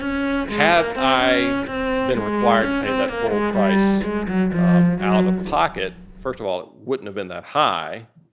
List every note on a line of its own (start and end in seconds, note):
0.00 0.47 C#4
0.48 0.72 G#3
0.73 0.95 A#3
0.95 1.18 C4
1.18 1.66 C#4
1.66 2.14 C4
2.15 2.62 G#3
2.62 2.85 C#4
2.85 3.08 C4
3.08 3.30 A#3
3.30 3.53 G#3
3.53 4.00 G3
4.03 4.26 G#3
4.27 4.51 F#3
4.52 4.98 F3
4.98 5.45 F#3